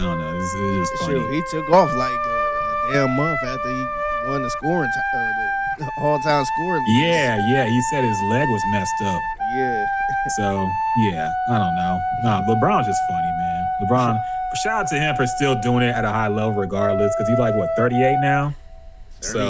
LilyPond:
\new Staff \with { instrumentName = "flute" } { \time 4/4 \tempo 4 = 104 c''2. d''4~ | d''4 e''4 d''2 | g''2 a''2~ | a''8. g''8 a''2~ a''8.~ |
a''16 g''2 a''4 fis''8.~ | fis''1~ | fis''1~ | fis''4 e''2 fis''4 | }